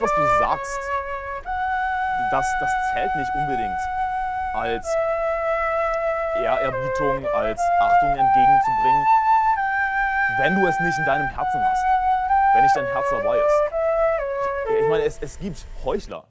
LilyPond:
\new Staff \with { instrumentName = "flute" } { \time 4/4 \tempo 4 = 127 d''4 cis''2 fis''4~ | fis''1~ | fis''2~ fis''16 e''4.~ e''16~ | e''2~ e''16 c''4 d''8 e''16 |
f''4~ f''16 g''4 a''4.~ a''16~ | a''16 g''2.~ g''8. | fis''2 g''4 cis''4 | d''4 e''4 cis''4 a'4 | }